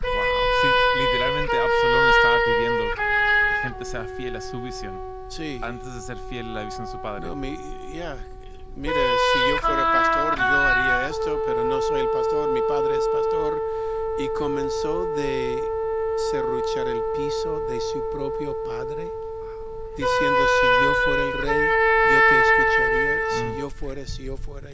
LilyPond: \new Staff \with { instrumentName = "oboe" } { \time 4/4 \tempo 4 = 81 b'2 ais'2 | gis'4 fis'2.~ | fis'1 | b'4 e'4 fis'4 a'4~ |
a'1~ | a'1~ | a'2. b'4~ | b'4 a'2. | }